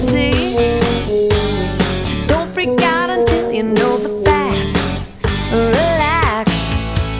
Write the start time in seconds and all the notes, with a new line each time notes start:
0.00 B3
0.51 A#3
1.06 G#3
1.54 F#3
2.63 B3
3.13 A#3
3.67 G#3
4.20 G3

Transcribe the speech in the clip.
see? Don't freak out until you know the facts. Relax.